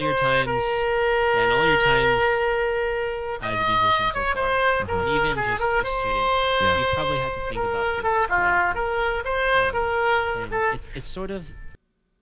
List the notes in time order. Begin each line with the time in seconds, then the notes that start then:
0.00 C5
0.45 A#4
3.42 D#5
4.14 C#5
4.35 C5
4.88 A#4
5.36 G#4
5.59 A#4
5.83 C5
7.55 A#4
8.03 A4
8.29 F4
8.74 A#4
9.24 C5
9.72 A#4
10.51 A4